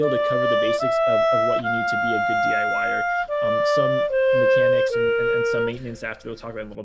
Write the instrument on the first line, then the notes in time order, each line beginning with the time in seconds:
clarinet
0.00 D5
0.78 E5
1.62 F5
3.28 D5
4.09 C5
4.90 A#4